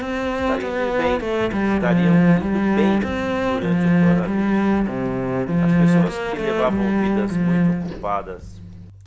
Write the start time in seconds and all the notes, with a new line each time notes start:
0.00 C4
0.61 B3
1.20 A3
1.52 G3
1.81 F3
2.41 G3
3.03 C4
3.62 F3
4.26 G3
4.87 C3
5.47 F3
6.07 A#3
6.36 A3
6.68 G3
7.29 F3